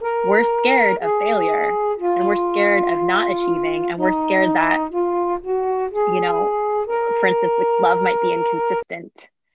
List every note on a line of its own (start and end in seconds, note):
0.00 0.98 A#4
0.99 1.96 G#4
1.96 3.93 F4
3.94 4.89 D#4
4.89 5.38 F4
5.41 5.90 F#4
5.90 6.86 G#4
6.86 8.83 A#4